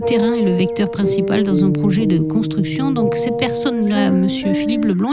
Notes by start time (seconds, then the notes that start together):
0.00 A#3
1.01 G3
1.48 D3
1.97 D#3
2.95 A#3
3.93 C4
4.42 D4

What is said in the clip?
terrain est le vecteur principal dans un projet de construction. Donc cette personne-là, Monsieur Philippe Leblond,